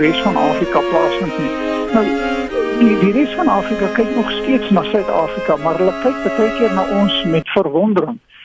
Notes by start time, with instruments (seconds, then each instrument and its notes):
0.00 cello A3, viola C4, violin C5 F5
0.36 violin D#5
0.61 cello A#3, viola F4, violin A#4 C#5
1.26 cello C4, viola D#4, violin D#5
1.58 violin G#4
1.87 viola C#4, cello C#4, violin F5
2.17 viola C4
2.47 viola A#3, cello D#4, violin G4 D#5
3.10 cello G#3, viola C4, violin G#4
4.97 viola G#4, violin C5
5.55 cello C#4, violin C#5 E5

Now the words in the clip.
res van Afrika plaasvind nie. Nou die die res van Afrika kyk nog steeds na Suid-Afrika, maar hulle kyk baie keer na ons met verwondering.